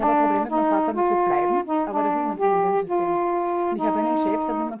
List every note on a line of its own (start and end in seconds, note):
0.00 0.47 D4
0.49 0.93 D#4
0.93 1.64 F4
1.64 1.88 D#4
1.89 2.37 D4
2.37 2.84 G4
2.85 3.76 F4
3.76 4.70 D#4